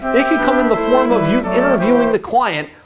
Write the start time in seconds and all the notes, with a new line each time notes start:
0.00 C4 G4 E5
0.36 B3 D4
0.71 A3 E4 C5
1.07 G3 B4
1.42 F#3 A3 A4 D5
1.78 E3 G4 C5